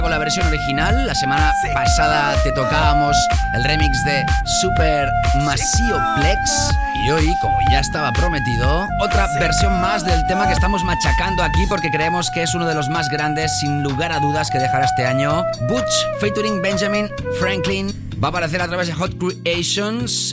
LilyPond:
\new Staff \with { instrumentName = "flute" } { \time 4/4 \tempo 4 = 108 f''2 g''4 f''4 | dis''4 f''4 g''2 | f''2 g''2 | gis''4 g''4 gis''2 |
f''2 fis''4 a''4~ | a''4 gis''4 fis''2~ | fis''4 gis''4 fis''4 e''4 | dis''4 cis''4 dis''8. cis''16 b'4 | }